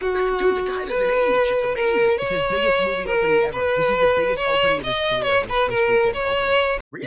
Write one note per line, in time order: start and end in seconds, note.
0.01 0.88 F#4
0.88 1.75 B4
1.75 2.17 A#4
2.17 3.05 C#5
3.05 3.49 A#4
3.53 4.36 B4
4.36 4.80 C#5
4.83 5.22 D#5
5.22 5.44 C#5
5.49 5.69 B4
5.69 6.12 A#4
6.13 6.79 C#5